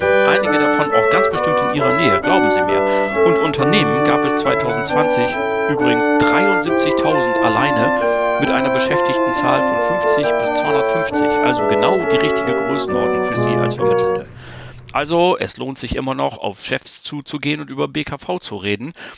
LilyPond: <<
  \new Staff \with { instrumentName = "trumpet" } { \time 4/4 \tempo 4 = 135 g''4 fis''4 e''4 d''4 | e''4 fis''4 e''2 | d''2 e''8 fis''8 g''4~ | g''4 fis''4 f''4 g''8 b''16 g''16 |
a''2 g''2 | a''2. g''4~ | g''4 fis''4 e''2~ | e''4 d''2 cis''4 | }
  \new Staff \with { instrumentName = "horn" } { \time 4/4 d''2 cis''4 b'4 | a'8 g'8 fis'4 b'4 a'4~ | a'2. b'4 | a'2. c''4~ |
c''4 d''2 c''4~ | c''4 d''2. | cis''4 a'4 b'4 a'8 fis'8 | g'8 fis'4. f'4 fis'4 | }
  \new Staff \with { instrumentName = "trombone" } { \time 4/4 b'4 a'4. g'8 fis'4 | e'4 d'2 cis'4 | fis'2 e'4 d'4 | e'4 d'2 g'4 |
f'2. e'4 | f'2. e'8 d'8 | e'4 d'2 cis'4~ | cis'4 fis4 gis4 ais4 | }
  \new Staff \with { instrumentName = "tuba" } { \time 4/4 g4 d'4 a4 b4 | cis'4 d'4 g4 a4 | d4 d'4 cis'4 b4 | cis'4 d'2 e'4 |
f'8 e'8 d'8 c'8 ais4 c'4 | f'8 e'8 d'8 c'8 ais8 a8 ais4 | a4 d'4 gis4 a4 | ais4 b4 b,4 fis4 | }
>>